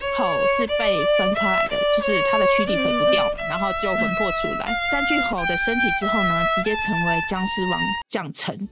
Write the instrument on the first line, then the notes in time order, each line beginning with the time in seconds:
violin
0.00 C#5
0.68 D5
1.35 E5
1.70 D5
2.02 C#5
2.66 D5
3.37 E5
4.66 F5
5.36 G5
6.01 E5
6.64 A5
7.35 A#5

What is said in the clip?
猴是被分开来的，就是它的躯体毁不掉嘛，嗯嗯、然后只有魂魄出来，占据猴的身体之后呢，直接成为僵尸王降臣。